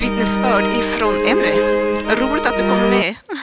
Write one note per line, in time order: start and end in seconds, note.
0.00 1.02 G3
0.00 2.53 D#4
0.00 1.02 A#4
0.00 1.01 D#5
1.02 2.54 G#3
1.02 2.03 G#4
1.02 2.04 C5
2.04 3.02 A#4
2.04 3.02 D#5
2.54 3.02 G3
2.54 2.79 F4
2.79 3.02 G4